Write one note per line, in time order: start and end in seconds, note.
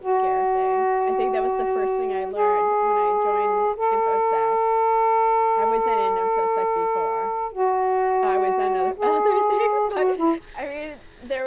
0.00 2.33 F#4
2.33 3.75 G#4
3.76 7.52 A4
7.52 8.94 F#4
8.96 9.90 G#4
9.92 10.16 F#4
10.16 10.39 E4